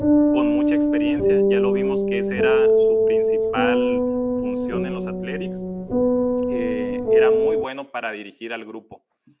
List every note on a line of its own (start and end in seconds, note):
0.00 1.18 D4
1.18 2.35 G3
2.37 3.55 A3
3.55 4.71 B3
4.71 5.89 F#3
5.90 7.05 B3
7.05 7.64 A3